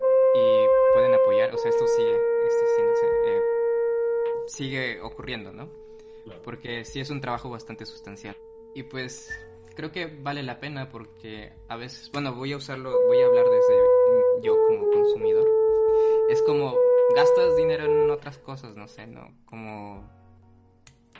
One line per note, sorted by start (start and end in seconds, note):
0.00 1.52 C5
1.53 4.53 A#4
4.53 12.88 A4
12.90 14.42 B4
14.43 14.79 A4
14.79 15.17 G#4
15.20 16.71 A4
16.71 17.82 B4
17.82 18.20 A4